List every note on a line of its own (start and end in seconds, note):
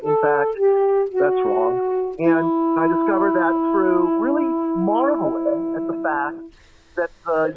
0.00 0.55 A4
0.55 1.09 G4
1.09 2.15 F#4
2.15 6.52 E4